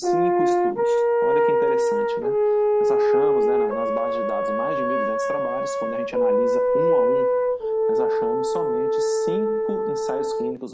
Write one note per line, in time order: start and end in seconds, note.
0.02 0.75 F4
0.75 2.22 A#4
2.22 3.69 G#4
3.69 6.10 C#5
6.12 7.60 B4
7.60 10.57 A4